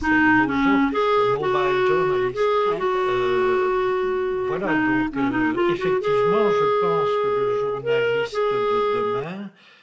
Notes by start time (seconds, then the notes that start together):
0.01 D#4
0.47 C#4
0.92 G#4
1.40 F#4
2.33 G#4
2.77 F#4
4.63 D#4
5.12 C#4
5.30 D#4
5.53 F4
5.77 F#4
6.00 G#4
7.82 A#4
8.31 G#4